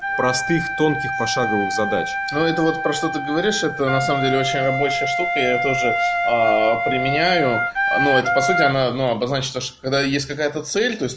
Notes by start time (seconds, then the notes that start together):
0.00 G5
3.86 F5
7.74 G5
8.23 F5